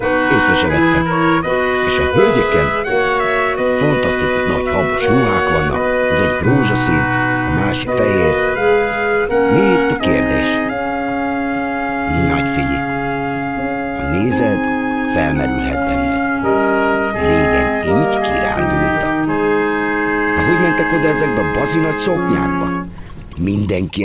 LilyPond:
<<
  \new Staff \with { instrumentName = "trumpet" } { \time 4/4 \tempo 4 = 84 b'4. cis''8 dis''4 e''4 | fis''8 e''8 dis''4. e''8 fis''4 | dis''4 b'2 dis''4 | f''4 fis''4 dis''4 f''4~ |
f''1 | gis''4. fis''8 f''4 dis''4~ | dis''2. c''4~ | c''2. cis''4 | }
  \new Staff \with { instrumentName = "oboe" } { \time 4/4 fis'4 gis'8 ais'8 b'2 | cis''4 b'2 cis''4 | b'4 fis'2 b'4~ | b'4 ais'4 gis'2~ |
gis'1~ | gis'2. ais'4 | gis'4 ais'8 gis'8 g'4 gis'4~ | gis'1 | }
  \new Staff \with { instrumentName = "clarinet" } { \time 4/4 dis'4 e'4 fis'4 gis'4 | fis'1~ | fis'4 dis'2 fis'4 | gis'4 cis'4 dis'4 cis'4~ |
cis'1 | dis'2 cis'2 | c'4 ais4 dis'2~ | dis'2. cis'4 | }
  \new Staff \with { instrumentName = "tuba" } { \time 4/4 b4 e4 b4 ais8 gis8 | ais4 b2 ais4 | b4 b,2 b8 ais8 | gis4 ais4 c'4 cis'4~ |
cis'4 cis2 cis'4 | c'2 cis'4 g4 | gis4 g4 f8 dis8 gis4~ | gis2. f4 | }
>>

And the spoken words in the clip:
Észre se vettem. És a hölgyeken fantasztikus nagy habos ruhák vannak, az egyik rózsaszín, a másik fehér. Mi itt a kérdés? Nagy figyelj! Ha nézed, felmerülhet benned. Régen így kirándultak. Hát hogy mentek oda ezekbe bazi nagy szoknyákba? Mindenki